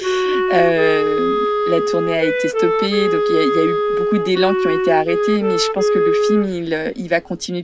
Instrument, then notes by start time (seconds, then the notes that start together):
clarinet
0.00 F#4
0.74 G#4
2.18 B4
2.53 A4
2.89 G#4
4.32 F#4
5.04 G#4
5.40 A4
5.75 G#4